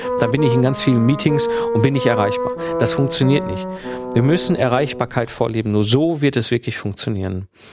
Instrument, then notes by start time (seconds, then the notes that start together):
bassoon
0.00 B3
0.36 A#3
0.63 G#3
1.27 A#3
1.92 B3
2.55 E3
3.19 F#3
3.80 B2